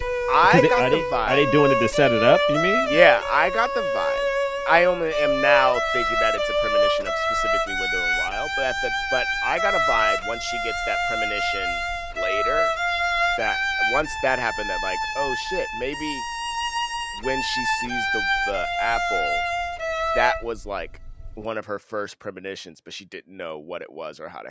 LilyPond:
\new Staff \with { instrumentName = "violin" } { \time 4/4 \tempo 4 = 94 b'2 cis''4 d''4 | e''8 d''8 cis''2. | d''4 e''4 d''4 e''4 | fis''4 g''2 e''4 |
f''2. e''4 | f''4 g''4 a''2~ | a''4 ais''2 a''4 | g''4 f''2 e''4 | }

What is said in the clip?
'cause I got are the they, vibe. Are they doing it to set it up? You mean? Yeah, I got the vibe. I only am now thinking that it's a premonition of specifically Widow and Wild, but at the but I got a vibe once she gets that premonition later that once that happened that like oh shit maybe when she sees the the apple that was like one of her first premonitions but she didn't know what it was or how to